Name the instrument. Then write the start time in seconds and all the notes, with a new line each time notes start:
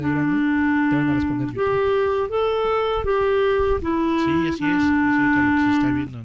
clarinet
0.00 D4
1.55 G4
2.29 A4
3.04 G4
3.81 E4
4.58 D4